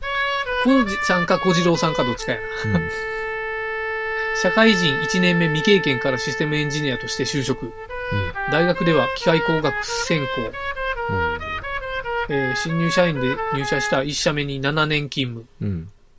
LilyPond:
\new Staff \with { instrumentName = "oboe" } { \time 4/4 \tempo 4 = 137 cis''4 b'8 cis''8 d''4 cis''4 | b'4 a'2.~ | a'1~ | a'1~ |
a'2 b'4 g'4 | c''4 ais'4 gis'8 ais'8 c''4 | cis''8 c''8 ais'4 dis''8 cis''8 c''8 ais'8 | gis'4 cis''4 b'8 a'8 gis'4 | }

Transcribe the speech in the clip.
浩二さんか小次郎さんかどっちかやな。うん。社会人1年目未経験からシステムエンジニアとして就職。うん。大学では機械工学専攻、えー新入社員で入社した1社目に7年勤務うん。